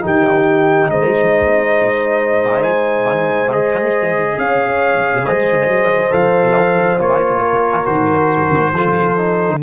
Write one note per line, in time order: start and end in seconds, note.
0.00 0.88 D#3
0.00 3.48 D#4
0.00 0.90 G4
0.06 0.90 G5
0.88 4.36 G#3
0.88 4.39 C5
0.88 2.62 D#5
2.62 3.49 G#5
3.51 6.10 G#4
3.51 4.38 D#5
4.37 5.24 C#4
4.37 5.25 C#5
4.37 5.25 F5
5.25 5.67 G#3
5.25 7.42 C5
5.25 6.12 D#5
5.67 6.11 F#3
6.10 6.99 F3
6.10 6.97 A4
6.10 6.99 F5
6.98 7.86 A#3
6.98 7.85 F4
6.98 7.85 C#5
7.42 8.72 A#4
7.85 8.72 D#3
7.85 8.72 F#4
7.85 9.57 C5
8.72 9.57 F3
8.72 9.17 F4
8.72 9.57 A4
9.17 9.57 D#4